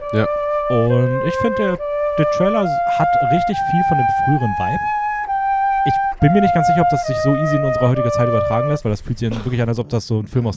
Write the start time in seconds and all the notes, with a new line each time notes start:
0.00 D5
0.88 C5
1.78 D5
2.62 F5
3.51 G5
4.38 G#5
5.26 G5
6.19 F5
7.03 D#5
7.93 D5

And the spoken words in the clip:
Ja. Und ich finde, der, der Trailer hat richtig viel von dem früheren Vibe. Ich bin mir nicht ganz sicher, ob das sich so easy in unserer heutigen Zeit übertragen lässt, weil das fühlt sich wirklich an, als ob das so ein Film aus